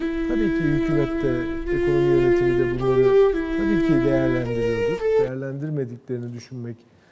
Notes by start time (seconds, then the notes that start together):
0.00 E4
1.66 F4
2.79 G4
3.33 E4
4.45 A#4
4.99 A4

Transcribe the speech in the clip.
Tabii ki hükümette, ekonomi yönetimi de bunları tabii ki değerlendiriyordur. Değerlendirmediklerini düşünmek